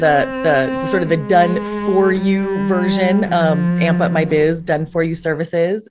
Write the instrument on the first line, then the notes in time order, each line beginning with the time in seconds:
cello
0.00 C4
1.05 G#3
2.17 G3
3.28 F3